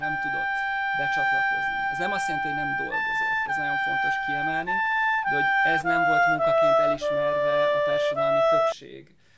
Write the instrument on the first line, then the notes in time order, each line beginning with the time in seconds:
clarinet
0.00 G5
2.90 A5
3.47 G5
4.65 A5
5.23 G5
5.83 F5
6.37 E5
7.00 D5
8.15 E5